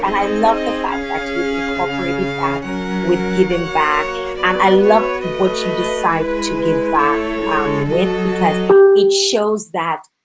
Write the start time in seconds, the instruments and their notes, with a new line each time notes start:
0.00 cello C4, viola D#4, violin G#4 D#5
0.88 viola C#4, cello C#4, violin F5
1.76 cello C#3
2.61 cello F#3, violin A#4 F#5
3.50 cello A#3, viola F#4, violin C#5
4.35 cello B3, violin B4 D5
4.83 violin C#5
5.21 cello A3, violin D#5
6.07 cello G#3, viola E4, violin B4
6.95 cello A3, violin A4 C#5
7.44 cello G#3
7.86 cello F#3, viola F#4, violin D#5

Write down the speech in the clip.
And I love the fact that you've incorporated that with giving back. And I love what you decide to give back um, with because it shows that,